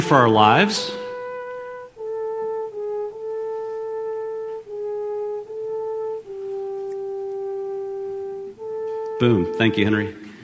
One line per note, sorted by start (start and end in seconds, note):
0.01 0.74 A4
0.74 1.91 B4
1.96 2.71 A4
2.71 3.10 G#4
3.11 4.65 A4
4.65 5.44 G#4
5.45 6.23 A4
6.25 8.57 G4
8.57 10.13 A4